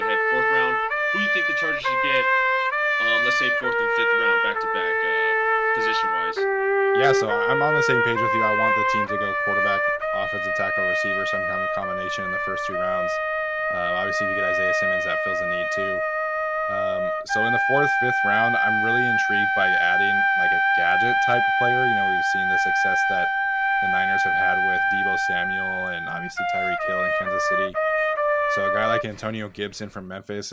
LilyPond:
\new Staff \with { instrumentName = "trumpet" } { \time 4/4 \tempo 4 = 66 a'4 d''4 c''4 d''4 | ais'4 a'2 g'4 | ais'4 c''4 d''4 dis''4~ | dis''4 d''4 dis''2~ |
dis''2. g''4~ | g''1~ | g''1~ | g''4 f''8 dis''8 d''8 dis''8 d''4 | }